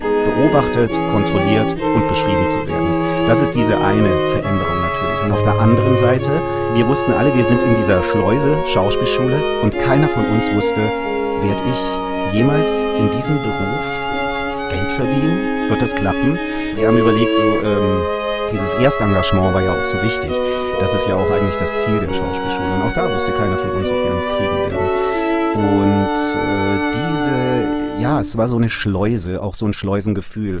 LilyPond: <<
  \new Staff \with { instrumentName = "violin" } { \time 4/4 \tempo 4 = 68 gis'4 cis''4 c''4 cis''4 | dis''4 e''4 dis''4 cis''4~ | cis''2 dis''4 f''4~ | f''4 dis''2 f''4~ |
f''8 fis''8 gis''2 cis''4 | dis''4 e''4 fis''4 dis''4 | e''4 fis''2 d''4 | e''4 fis''2. | }
  \new Staff \with { instrumentName = "saxophone" } { \time 4/4 dis'4 gis'8 g'8 a'4 gis'4 | ais'8 c''8 cis''4 c''4 gis'4~ | gis'4 ais'4 c''8 ais'8 gis'4 | ais'2 gis'2~ |
gis'2. cis''4 | c''4 cis''2 b'4~ | b'4 ais'4 cis''4 b'4 | a'1 | }
  \new Staff \with { instrumentName = "viola" } { \time 4/4 b4 cis'4 dis'4 e'4 | fis'4 gis'4. fis'8 f'4~ | f'4. fis'4. f'8 dis'8 | cis'2 c'4 cis'4~ |
cis'4 dis'4 cis'8 dis'8 e'4 | gis'2 fis'2 | gis'4 cis'4 fis'4. g'8 | fis'8 e'8 d'2. | }
  \new Staff \with { instrumentName = "tuba" } { \time 4/4 gis8 fis8 e4 dis4 e4 | dis4 cis4 gis,4 cis4 | cis'8 c'8 ais4 gis4 cis'8 c'8 | ais8 gis8 fis4 gis4 cis4 |
cis'4 c'4 cis'4 a4 | gis4 cis'4 ais4 b8 ais8 | gis4 fis4 ais4 b4 | cis'4 d'2. | }
>>